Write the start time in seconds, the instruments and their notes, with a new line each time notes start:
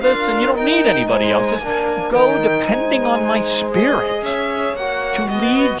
0.00 cello D4, trombone F4, horn A#4, violin F5
0.54 trombone D#4, cello D#4, violin G5
1.07 cello G#3, horn C5, violin G#5
1.58 cello A#3, trombone D4, horn A#4
2.13 cello D#3, trombone D#4, violin G5
2.64 cello G#3, horn C5, violin G#5
3.71 trombone G#4, violin D#5
4.21 cello C#4, horn C#5, violin E5
4.73 cello A#3, trombone F#4, violin F#5
5.28 cello B3, horn B4, violin D#5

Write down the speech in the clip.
this and you don't need anybody else. Just go depending on my spirit to lead